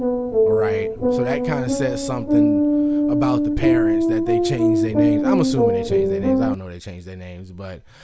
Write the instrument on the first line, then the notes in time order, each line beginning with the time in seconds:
tuba
0.00 B3
0.32 A3
1.01 B3
1.66 C#4
2.27 D4
3.61 E4
4.26 F4
4.57 E4
4.94 D4
5.23 C4
5.56 A#3
5.89 G3
6.23 C4